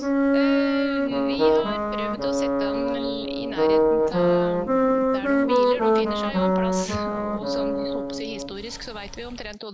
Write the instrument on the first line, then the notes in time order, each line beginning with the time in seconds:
bassoon
0.00 C#4
1.09 C#3
1.37 D#3
1.63 G#3
2.16 C#3
3.55 D#3
4.12 F3
4.65 C4
5.22 C#4
5.47 B3
5.79 A3
6.03 G#3
6.33 F#3
6.87 G#3
7.40 C#3